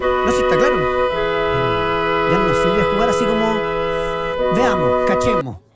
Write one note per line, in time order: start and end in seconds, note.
0.00 1.07 B3
0.00 1.08 F#4
0.00 5.41 B4
0.00 1.09 D#5
1.09 4.36 E3
1.09 4.36 G#4
1.09 4.36 E5
4.36 5.41 B3
4.36 5.41 F#4
4.36 5.41 D#5